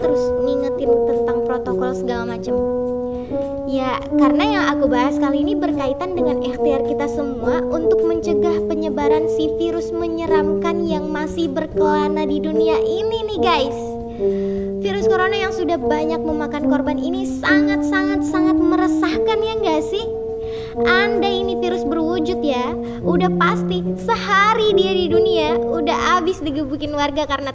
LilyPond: \new Staff \with { instrumentName = "tuba" } { \time 4/4 \tempo 4 = 73 b4 ais4 fis4 b4 | cis'4 d'2 cis'8 b8 | ais4 b8 a8 gis4 a4~ | a8 g8. fis4 g4 a8.~ |
a16 ais4 g4 a4 ais8.~ | ais16 c'4 d'4 dis'4 a8.~ | a4~ a16 ais2~ ais8. | f4 fis4 g8 a8 ais4 | }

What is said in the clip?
terus ngingetin tentang protokol segala macem? Ya, karena yang aku bahas kali ini berkaitan dengan ikhtiar kita semua untuk mencegah penyebaran si virus menyeramkan yang masih berkelana di dunia ini nih guys. Virus corona yang sudah banyak memakan korban ini sangat-sangat-sangat meresahkan ya nggak sih? Anda ini virus berwujud ya, udah pasti sehari dia di dunia udah abis digebukin warga karena